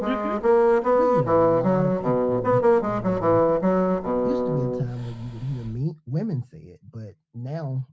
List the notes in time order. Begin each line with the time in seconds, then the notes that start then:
0.00 G#3
0.42 A#3
0.83 B3
1.25 E3
1.63 F#3
2.01 B2
2.43 B3
2.61 A#3
2.81 G#3
3.03 F#3
3.20 E3
3.61 F#3
4.02 B2